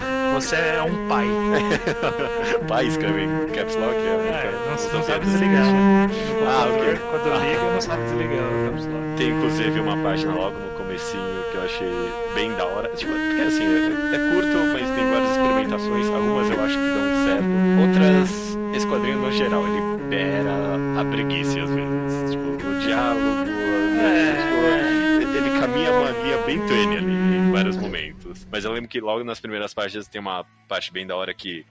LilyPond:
\new Staff \with { instrumentName = "cello" } { \time 4/4 \tempo 4 = 69 c'8 ais8 gis4 ais4 dis4 | a4 ais4 g4 a4 | ais4 ais,4 dis2 | ais2. dis'4 |
d'4 c'4 gis4 cis'4 | fis4 gis2 cis4~ | cis2 cis'4 dis'4 | e'8 dis'8 cis'8 b8 ais8 gis8 fis4 | }